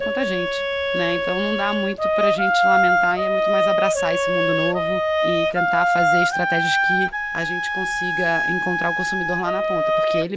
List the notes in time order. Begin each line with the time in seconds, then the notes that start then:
0.00 C#5
1.97 D#5
2.37 F5
3.15 D#5
3.94 C#5
4.73 D#5
5.53 F5
6.31 G5
7.11 G#5
9.44 D#5